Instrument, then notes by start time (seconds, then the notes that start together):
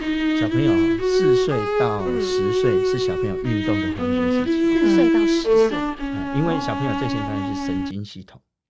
viola
0.00 D#4
0.50 E4
0.98 F#4
1.49 G#4
1.99 F#4
3.45 D#4
3.98 B3
4.46 E4
5.45 A3
5.70 D4
5.99 C#4